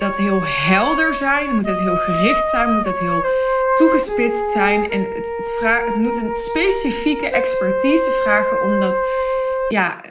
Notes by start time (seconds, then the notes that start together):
0.00 C#5
1.63 D#5
2.84 C#5
3.23 C5
4.07 G#4
4.89 A#4
7.30 C5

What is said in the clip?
dat heel helder zijn, moet het heel gericht zijn, moet het heel toegespitst zijn. En het, het, het moet een specifieke expertise vragen, omdat ja,